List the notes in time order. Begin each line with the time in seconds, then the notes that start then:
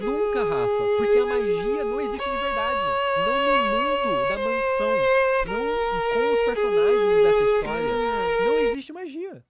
0.00 G#4
2.18 C#5
4.36 C5
5.45 A#4
6.55 G#4
7.66 A#4